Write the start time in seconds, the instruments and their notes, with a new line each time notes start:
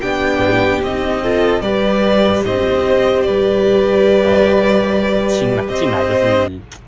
0.00 cello B3, viola D4, violin G4 G5
0.81 cello C4, viola D#4, violin D#5
1.22 viola F4, violin A4
1.61 cello G3, viola G4, violin B4 D5
2.45 cello C4, violin C5 D#5
3.22 cello G3, violin B4 D5
5.68 cello C4, violin C5 D#5